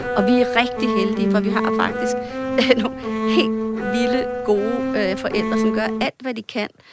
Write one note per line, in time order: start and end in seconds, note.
0.00 0.76 B3
0.76 1.14 A3
1.14 1.51 G3
1.51 1.89 A3
1.90 2.28 B3
2.28 3.02 C4
3.02 3.78 A3
3.79 4.55 B3
4.55 5.31 C4
5.33 6.06 A3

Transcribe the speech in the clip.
Og vi er rigtig heldige, for vi har faktisk øh, nogle helt vilde, gode øh, forældre, som gør alt, hvad de kan